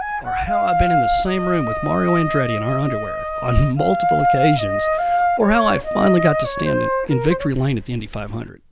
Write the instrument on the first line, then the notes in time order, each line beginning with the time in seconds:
flute
0.00 G#5
0.23 F#5
0.46 F5
1.25 D#5
3.76 F5
4.58 D#5
4.98 F5
5.40 C#5
5.83 D#5
6.44 C#5
6.65 C5
7.09 A#4
7.28 C5
7.38 C#5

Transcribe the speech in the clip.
Or how I've been in the same room with Mario Andretti in our underwear on multiple occasions or how I finally got to stand in, in victory lane at the Indy 500.